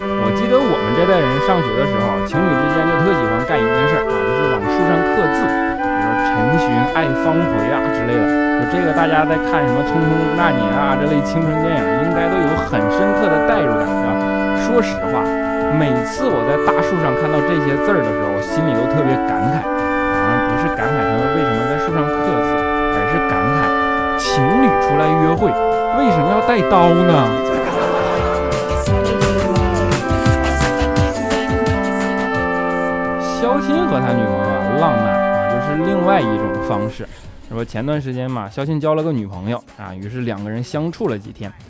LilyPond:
<<
  \new Staff \with { instrumentName = "flute" } { \time 4/4 \tempo 4 = 52 d''2 e''2 | fis''4 g''8 fis''8 e''4 fis''4~ | fis''4 e''2 d''4 | e''2 d''2 |
e''8 fis''8 g''2 fis''4~ | fis''4 g''4 f''4 e''4 | d''2 e''2 | d''4. c''8 d''4 c''4 | }
  \new Staff \with { instrumentName = "oboe" } { \time 4/4 b'2 g'4 c''8 b'8 | a'4 b'4. a'4. | b'2 a'8 g'8 fis'4 | b'4 a'2.~ |
a'4 d''4 e''4 d''4~ | d''2 c''2~ | c''4 b'8 a'8 g'4 a'4~ | a'4 g'2. | }
  \new Staff \with { instrumentName = "clarinet" } { \time 4/4 g'2 e'4 a'8 g'8 | fis'8 e'8 d'4 e'4 d'4~ | d'2 cis'4 d'4~ | d'4 cis'4 fis'2 |
e'4 d'4 a'2~ | a'4 g'4 a'4 g'4 | a'4 g'8 f'8 e'8 d'8 c'4~ | c'2 b4 e'4 | }
  \new Staff \with { instrumentName = "bassoon" } { \time 4/4 g8 a8 b8 g8 c'8 b8 a4 | d'8 cis'8 b4 cis'4 d'8 cis'8 | b8 a8 g4 a4 b8 a8 | g4 a4 d4 d'4 |
cis'4 b4 cis'4 d'4 | cis'4 b4 a8 b8 c'4 | f4 g4 c'8 b8 a8 g8 | f4 g2 c4 | }
>>